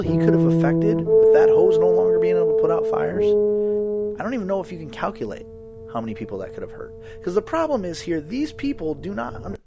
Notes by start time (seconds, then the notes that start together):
0.05 E3
1.04 A3
3.12 G#3
4.15 A3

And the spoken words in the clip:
he could have affected with that hose no longer being able to put out fires, I don't even know if you can calculate how many people that could have hurt. Because the problem is here, these people do not.